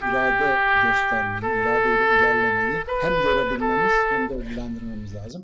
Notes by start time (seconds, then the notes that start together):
0.00 G4
1.41 A4
2.87 B4
3.60 A4